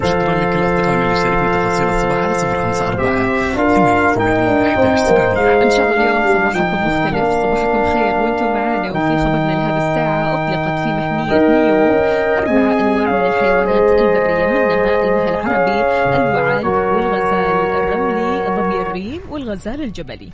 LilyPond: <<
  \new Staff \with { instrumentName = "trumpet" } { \time 4/4 \tempo 4 = 101 f''1~ | f''4 e''4 f''4 g''4~ | g''4 f''2 g''4 | f''2. g''4~ |
g''1~ | g''4 gis''4 f''4 dis''4~ | dis''2 f''2 | cis''1 | }
  \new Staff \with { instrumentName = "horn" } { \time 4/4 c''1~ | c''2 ais'2 | c''2 ais'2~ | ais'1~ |
ais'2. dis''4~ | dis''2 cis''4 c''4~ | c''2 cis''4. b'8 | ais'1 | }
  \new Staff \with { instrumentName = "trombone" } { \time 4/4 a'1~ | a'4 g'4 f'4 dis'4~ | dis'2 d'4 dis'4 | d'2. dis'4~ |
dis'2. ais'4~ | ais'4 gis'2.~ | gis'1 | fis'1 | }
  \new Staff \with { instrumentName = "tuba" } { \time 4/4 f1~ | f4 c'4 d'4 dis'8 d'8 | c'8 ais8 gis4. g8 f8 dis8 | ais2. dis4~ |
dis2. dis'4 | cis'4 c'4 cis'4 gis4~ | gis2 cis'4 cis4 | fis1 | }
>>